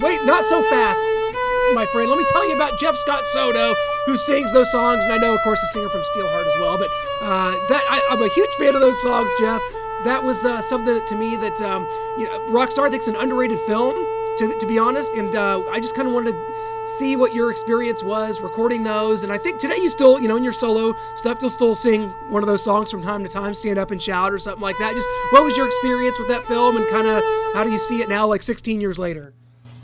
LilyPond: \new Staff \with { instrumentName = "violin" } { \time 4/4 \tempo 4 = 68 a'4. b'8 cis''4 d''4~ | d''4 e''4. d''4. | cis''2 b'4 a'4~ | a'1~ |
a'1~ | a'1~ | a'1 | b'2 a'2 | }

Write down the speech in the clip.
Wait, not so fast. My friend, let me tell you about Jeff Scott Soto, who sings those songs, and I know, of course, a singer from Steelheart as well. But uh, that I, am a huge fan of those songs, Jeff. That was uh, something that, to me that um, you know, Rockstar I think is an underrated film to, to be honest. And uh, I just kind of wanted to see what your experience was recording those. And I think today you still, you know, in your solo stuff, you'll still sing one of those songs from time to time, stand up and shout or something like that. Just what was your experience with that film and kind of how do you see it now, like 16 years later?